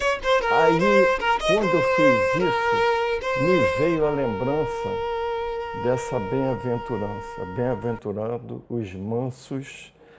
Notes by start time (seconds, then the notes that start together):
0.00 C#5
0.23 C5
0.41 A#4
0.79 C5
1.19 A#4
1.40 D#5
1.62 C5
2.39 A#4
3.21 C5
3.99 A#4